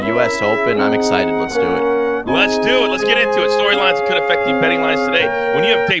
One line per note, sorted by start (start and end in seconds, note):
0.00 0.75 C#4
0.00 0.74 E4
0.00 0.38 A#4
0.00 0.76 E5
0.38 1.48 G#4
0.75 1.49 C4
0.75 1.50 D#4
0.75 2.25 F#5
1.48 2.24 A#3
1.48 2.25 C#4
1.48 2.22 A#4
2.25 2.98 C4
2.25 2.98 D#4
2.25 2.98 G#4
2.25 3.71 G#5
2.98 3.72 G#3
2.98 5.18 G#4
2.98 3.70 C5
3.70 4.45 C#4
3.70 5.92 C#5
3.70 5.19 F5
4.45 5.19 C4
5.18 5.92 A#3
5.18 5.92 A#4
5.18 5.92 G5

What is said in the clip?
U.S. Open. I'm excited. Let's do it. Let's do it. Let's get into it. Storylines that could affect the betting lines today. When you have day